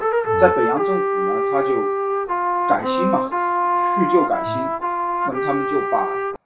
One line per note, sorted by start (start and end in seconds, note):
0.00 0.12 A4
0.12 0.24 A#4
0.25 0.76 A4
0.76 2.28 G4
2.28 2.79 F4
2.82 3.31 C4
3.31 4.32 F4
4.32 4.81 E4
4.81 5.32 F4
5.32 6.34 G4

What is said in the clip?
在北洋政府呢，他就改新嘛，去旧改新，那么他们就把